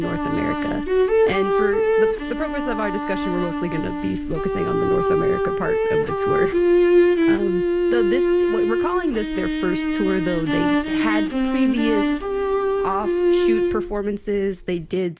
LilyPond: \new Staff \with { instrumentName = "viola" } { \time 4/4 \tempo 4 = 138 d'2 fis'8 a'8 g'4 | a'4 d'2.~ | d'2 g'2~ | g'4 a'4 g'4 f'4~ |
f'8 e'8 f'2.~ | f'4 dis'2. | d'4 dis'4 c'4 d'4 | g'2 f'2 | }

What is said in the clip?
North America. And for the, the purpose of our discussion, we're mostly going to be focusing on the North America part of the tour. Um, though this, what we're calling this their first tour, though they had previous offshoot performances. They did